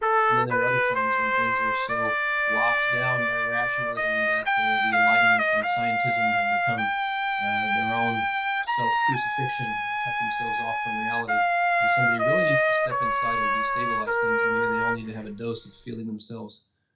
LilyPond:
\new Staff \with { instrumentName = "trumpet" } { \time 4/4 \tempo 4 = 128 a'4 b'4 c''2 | d''1~ | d''8 dis''4 g''4 f''4 dis''8 | f''2~ f''8 g''4.~ |
g''2~ g''8 ais''4 gis''8~ | gis''1 | f''2 dis''4. cis''8~ | cis''2 ais'2 | }